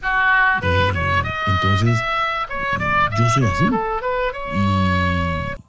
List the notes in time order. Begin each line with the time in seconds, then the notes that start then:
0.02 F#4
0.61 B4
0.94 C#5
1.23 D#5
1.85 E5
2.49 C#5
2.79 D5
3.10 E5
3.40 C#5
3.71 A4
4.01 B4
4.32 C#5